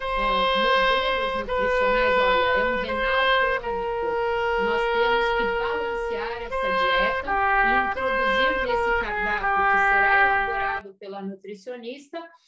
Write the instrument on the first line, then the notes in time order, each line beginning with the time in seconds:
oboe
0.00 C5
1.47 B4
2.87 C5
3.62 A#4
6.50 C5
7.26 G4
7.95 C5
8.67 A#4
9.05 G#4
9.41 G4